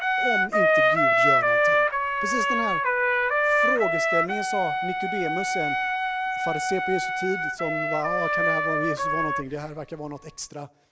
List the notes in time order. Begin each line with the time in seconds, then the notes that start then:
0.00 F#5
0.52 D#5
0.96 E5
1.42 D5
1.91 C#5
2.84 B4
3.30 D5
3.79 E5
4.28 F#5
7.58 E5
8.03 D5
8.97 C#5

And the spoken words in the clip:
Om inte Gud gör någonting. Precis den här frågeställningen sa Nikodemus, en farisé på Jesu tid, som bara, ah, kan det här vara Jesus vara någonting? Det här verkar vara något extra.